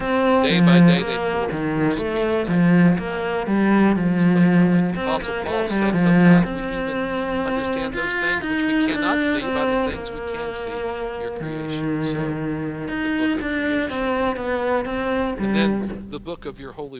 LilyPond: \new Staff \with { instrumentName = "cello" } { \time 4/4 \tempo 4 = 121 c'4 f4 ais4 dis4 | a4 f4 ais4 g4 | f2 c'8 ais8 a8 g8 | f4 c'2. |
f'4 dis'4 d'4 c'4 | ais2. dis4~ | dis2 dis'4 d'4 | c'4 b4 c'4 g4 | }